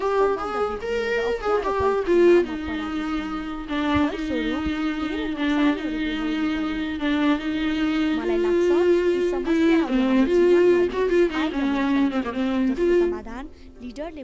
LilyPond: \new Staff \with { instrumentName = "viola" } { \time 4/4 \tempo 4 = 146 g'4 gis'4 ais'4. gis'8 | g'4 f'4 dis'2~ | dis'4 d'4 dis'2~ | dis'4 d'4 dis'2~ |
dis'4 d'4 dis'2 | f'2. e'4 | c'4 f'4. fis'8 f'8 dis'8 | cis'4. c'16 ais16 c'4 f'4 | }